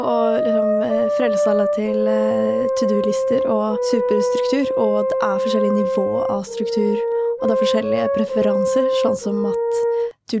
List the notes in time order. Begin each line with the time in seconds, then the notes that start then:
0.00 D#5
0.89 D5
1.84 C5
3.67 B4
4.59 C5
6.47 A#4
7.38 C5
7.80 C#5
8.28 C5
9.21 A#4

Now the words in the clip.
å liksom, eh, frelse alle til eh, to do-lister og superstruktur, og det er forskjellig nivå av struktur, og det er forskjellige preferanser, sånn som at du